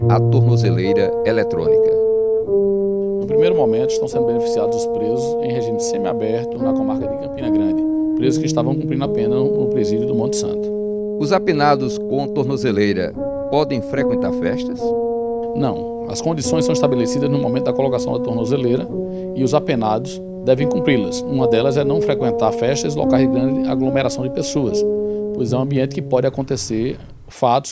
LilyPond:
\new Staff \with { instrumentName = "tuba" } { \time 4/4 \tempo 4 = 73 ais,4 ais4 a4 g4 | a4 ais2. | c'8 cis'8 dis'4 dis4 gis4~ | gis1 |
cis'4 b4 ais2 | b2. fis4~ | fis4 b4 ais8 gis8 ais4 | c'4 cis'4 gis4 cis4 | }